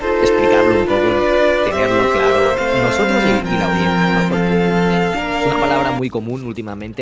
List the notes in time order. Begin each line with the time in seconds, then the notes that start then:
0.00 D#4 F4 A4 C5
0.86 D4 B4 D5
1.68 C4 G4 C5 E5
2.14 A#3
2.56 A3 C4 F5
3.00 G3
3.41 F3 A#4 G5
4.31 A4 F5
5.13 A#3 D4 A#4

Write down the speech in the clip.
explicarlo un poco tenerlo claro nosotros y, y la audiencia, ¿no? Porque Sí. es una palabra muy común últimamente.